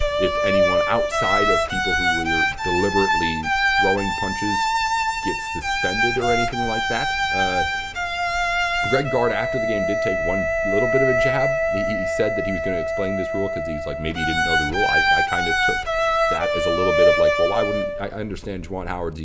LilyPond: \new Staff \with { instrumentName = "violin" } { \time 4/4 \tempo 4 = 106 d''2 e''4 fis''4 | g''8 a''4. g''4 a''4~ | a''2 g''4 f''8 g''8~ | g''2 f''2 |
e''1~ | e''1~ | e''4 fis''4 g''4 fis''4 | e''4 d''2. | }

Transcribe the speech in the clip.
if anyone outside of people who were deliberately throwing punches gets suspended or anything like that. Uh, Greg Gard, after the game, did take one little bit of a jab. He, he said that he was going to explain this rule because he's like, maybe he didn't know the rule. I, I kind of took that as a little bit of like, well, why wouldn't I understand Juwan Howard's a